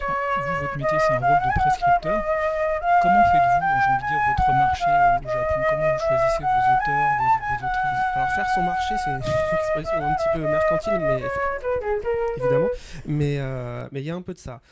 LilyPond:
\new Staff \with { instrumentName = "flute" } { \time 4/4 \tempo 4 = 150 cis''2 dis''4 f''8 fis''16 gis''16 | fis''8 f''8 dis''2 f''4~ | f''4 g''4 gis''4 fis''4 | f''4 dis''2 e''4 |
fis''4 gis''4 a''8 gis''8 fis''4~ | fis''2. dis''4~ | dis''8 e''8 fis''8 e''8 dis''4 e''8 dis''8 | cis''4 b'8 gis'8 ais'4 b'4 | }